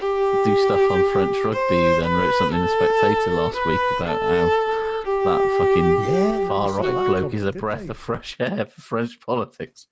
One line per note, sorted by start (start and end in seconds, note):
0.00 1.51 G4
1.52 2.03 C5
2.04 2.51 B4
2.51 3.52 A4
3.53 4.03 B4
4.06 5.04 A4
5.04 6.81 G4
6.81 7.31 F#4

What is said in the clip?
do stuff on French rugby, who then wrote something in the Spectator last week about how that fucking Yeah, far right bloke is a breath they? of fresh air for French politics.